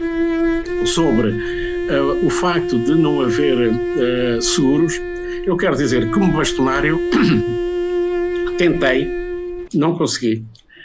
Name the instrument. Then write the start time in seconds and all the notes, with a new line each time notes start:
viola
0.00 E4
0.65 F4
0.95 E4
1.28 F4
5.80 E4
6.44 F4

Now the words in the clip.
sobre uh, o facto de não haver uh, seguros, eu quero dizer que, como bastonário, tentei, não consegui,